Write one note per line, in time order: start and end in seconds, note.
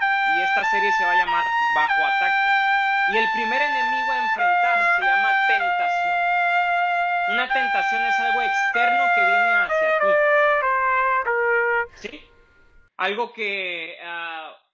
0.00 0.62 G5
0.62 1.25 A5
1.26 1.88 A#5
1.88 3.12 G5
3.12 4.37 A5
4.38 5.00 F5
5.01 5.59 G5
5.59 7.47 F5
7.49 8.74 G5
8.74 9.67 F5
9.68 9.99 D#5
9.99 10.62 D5
10.62 11.24 C5
11.25 11.88 A#4